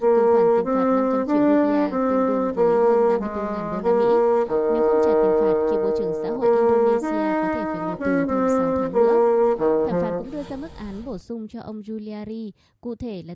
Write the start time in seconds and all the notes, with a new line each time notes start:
0.00 A#3
0.64 C4
1.26 D4
1.90 C4
2.56 A#3
3.19 G#3
3.82 A#3
4.47 D#3
6.40 A#3
7.00 D#4
7.99 C#4
8.26 C4
8.92 A#3
9.57 D#3
9.89 F3